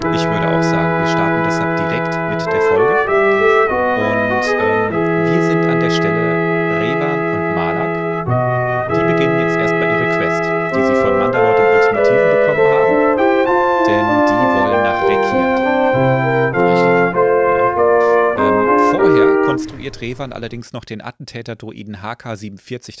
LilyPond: <<
  \new Staff \with { instrumentName = "trumpet" } { \time 4/4 \tempo 4 = 98 b'1 | c''8 d''8 e''4 dis''2 | e''1~ | e''4. dis''4 e''4.~ |
e''2~ e''8 f''4 e''8~ | e''4. g''8 a''2 | g''2. f''4 | c''4 d''4 c''4 ais'4 | }
  \new Staff \with { instrumentName = "horn" } { \time 4/4 gis'1 | a'4 b'2.~ | b'1~ | b'1~ |
b'4. c''2 d''8~ | d''8 c''2~ c''8 d''4~ | d''8 ais'8 c''4. ais'8 a'4 | c''4 ais'4 gis'4 g'4 | }
  \new Staff \with { instrumentName = "trombone" } { \time 4/4 e'1~ | e'8 fis'8 g'4 fis'8 e'8 fis'16 gis'16 a'8 | gis'1~ | gis'4. fis'4 gis'4.~ |
gis'4. g'4 a'4 b'8~ | b'8 a'4 g'8 f'2~ | f'4. d'8 e'4 c'4 | f'2 dis'8 f'8 g'4 | }
  \new Staff \with { instrumentName = "tuba" } { \time 4/4 e1 | a4 g8 a8 b2 | e1~ | e4. b,4 e4.~ |
e4. c'8 b8 a4 gis8~ | gis8 a8 d'8 e'8 f'8 e'8 d'8 c'8 | ais8 g8 c'4 c4 f4 | a4 ais4 c'8 d'8 dis'4 | }
>>